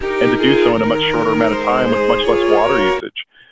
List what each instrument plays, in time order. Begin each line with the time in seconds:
0.00 cello D#4, viola D#4, violin G4 A#4
0.38 viola F4, violin G#4
0.74 cello D#3, viola D#4, violin A#4
1.50 cello G#3, violin C5
1.87 violin G#4
2.22 cello A#3, viola F4, violin C#5
2.62 viola F#4, violin A#4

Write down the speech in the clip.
and to do so in a much shorter amount of time with much less water usage,